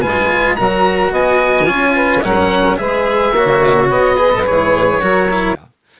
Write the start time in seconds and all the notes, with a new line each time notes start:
0.00 G#3 F4 B4 G#5
0.55 F#3 F#4 A#4 A#5
1.11 B3 D#5 G#5
1.65 C#4 F4 C#5
1.95 B4
2.22 F#3 C#4 A#4 F#5
2.77 G#3 G#4 B4 E5
3.31 A#3 F#4 C#5
3.89 B3 D#5
4.15 G#4 B4
4.31 A4
4.45 E3 G#4 C#5
5.01 F#3 F#4 A#4
5.30 E4